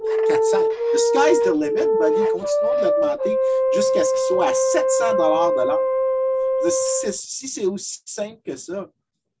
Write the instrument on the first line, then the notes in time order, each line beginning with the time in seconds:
horn
0.00 A4
0.76 A#4
1.60 A4
2.40 D5
3.18 C5